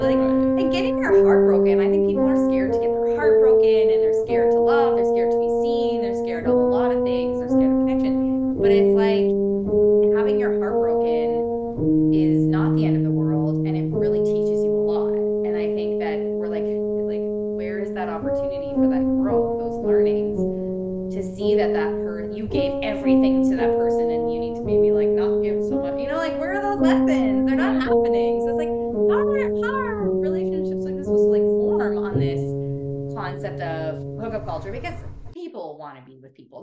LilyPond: \new Staff \with { instrumentName = "tuba" } { \time 4/4 \tempo 4 = 56 c'4 g4 c'8 ais8 a4 | ais2 b4 c'4 | g4 gis4 ais4 dis4~ | dis4 gis2.~ |
gis4 cis'8 c'8 ais8 gis8 fis4 | gis4 cis'8 c'8 ais4 gis4 | cis'4 c'4 ais4 gis4 | fis4 gis4 cis2 | }